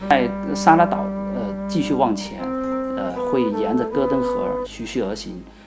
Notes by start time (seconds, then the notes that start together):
0.00 G3
2.37 C4
3.13 B3
3.51 A3
3.89 B3